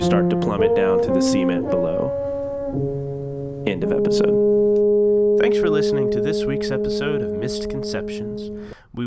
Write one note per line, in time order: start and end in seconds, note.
0.00 0.52 F3
0.58 1.07 A#3
1.07 1.62 C4
1.65 2.73 C#4
2.73 3.81 C#3
3.81 8.72 G#3